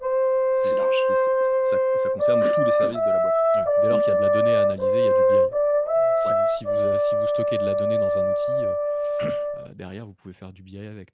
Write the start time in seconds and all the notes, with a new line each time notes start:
0.00 C5
2.19 D5
2.94 E5
3.66 D5
4.78 C5
5.51 D5
5.86 E5
6.64 D5